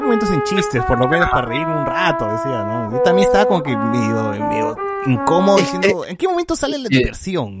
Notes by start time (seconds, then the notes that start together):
0.00 G#4
0.77 F#4
1.45 E4
2.90 B3
3.69 C#4
4.38 D4
4.77 G4
5.13 C#4